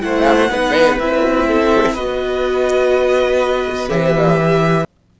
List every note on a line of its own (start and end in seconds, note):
0.00 0.50 A3
0.00 0.48 E4
0.00 0.50 C5
0.00 0.98 F#5
0.50 0.98 B3
0.50 0.99 D#4
0.50 1.47 B4
0.99 1.95 C4
0.99 1.96 E4
0.99 1.94 E5
1.47 1.93 A4
1.93 3.89 B3
1.93 3.89 F#4
1.93 4.83 B4
1.93 3.88 D#5
3.89 4.85 E3
3.89 4.85 G4
3.89 4.85 E5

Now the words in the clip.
have an advantage over you Christians. It said, uh,